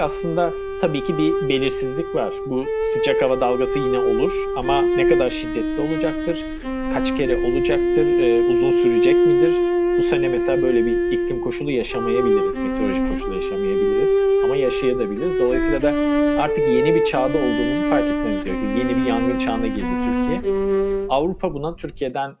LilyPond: \new Staff \with { instrumentName = "viola" } { \time 4/4 \tempo 4 = 91 g'1 | a'4 g'2 f'4 | dis'2 c'4 f'4~ | f'1~ |
f'2 g'4 c'4 | g'2. fis'8 e'8 | d'4 a'4 d'2 | c'2 b4 g4 | }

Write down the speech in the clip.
aslında tabii ki bir belirsizlik var. Bu sıcak hava dalgası yine olur ama ne kadar şiddetli olacaktır? Kaç kere olacaktır? E, uzun sürecek midir? Bu sene mesela böyle bir iklim koşulu yaşamayabiliriz. Meteorolojik koşulu yaşamayabiliriz. Ama yaşayabiliriz. Dolayısıyla da artık yeni bir çağda olduğumuzu fark etmemiz gerekiyor. Yeni bir yangın çağına girdi Türkiye. Avrupa buna Türkiye'den